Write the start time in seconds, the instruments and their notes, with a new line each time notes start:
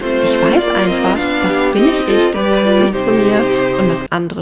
0.00 cello A3, viola C4, violin F4 C5
0.57 cello A#3, viola A#3, violin D5
0.86 viola C4, violin D#5
1.15 cello B3, viola D4, violin F5
1.47 violin G4
1.76 cello C4, viola D#4, violin D#5
2.06 viola F4, violin A4
2.33 cello G3, viola G4, violin B4 D5
2.65 viola F4
2.90 cello C3, viola D#4, violin G4 C5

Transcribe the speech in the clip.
ich weiß einfach, das bin ich ich, das passt nicht zu mir und das andere